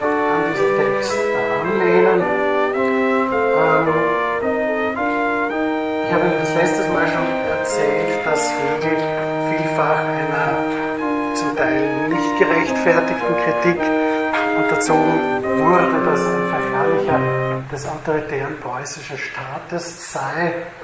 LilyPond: <<
  \new Staff \with { instrumentName = "trumpet" } { \time 4/4 \tempo 4 = 109 d''2 e''4 c''4 | d''4 e''4 f''4 d''4 | dis''4 f''4 g''2~ | g''2 f''2 |
g''1 | gis''4 g''8 gis''8 ais''4 gis''4~ | gis''4 g''4 f''4 g''4 | dis''4 d''2 dis''4 | }
  \new Staff \with { instrumentName = "horn" } { \time 4/4 a'4 b'2 a'4 | g'2 c''4 ais'4~ | ais'8 a'8 ais'2.~ | ais'4 c''2 ais'4~ |
ais'1~ | ais'2. c''4 | d''4 ais'4 gis'4 g'4~ | g'4 gis'4 g'2 | }
  \new Staff \with { instrumentName = "trombone" } { \time 4/4 fis'4 g'4 e'2 | d'4 c'2 f'4 | dis'4 f'4 dis'2~ | dis'2. d'4 |
dis'1 | f'4 dis'4 f'4 dis'4 | f'4 dis'2 d'4 | c'2~ c'8 b8 c'4 | }
  \new Staff \with { instrumentName = "tuba" } { \time 4/4 d'4 g4 gis4 a4 | b4 c'4 a4 ais4 | c'4 d'4 dis'4 dis4 | dis'8 d'8 c'8 ais8 gis4 ais4 |
dis2. dis'4 | d'4 dis'4 d'4 c'4 | ais4 dis'2 b4 | c'4 f4 g4 c4 | }
>>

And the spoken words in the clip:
an diesen Text da anlehnen. Ähm, ich habe Ihnen das letztes Mal schon erzählt, dass Hegel vielfach einer zum Teil nicht gerechtfertigten Kritik unterzogen wurde, dass ein Verherrlicher des autoritären preußischen Staates sei.